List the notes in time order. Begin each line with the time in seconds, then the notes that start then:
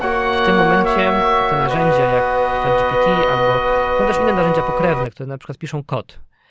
0.00 A#3 F#4 C#5 F#5
0.84 E5
1.68 B3 B4 D#5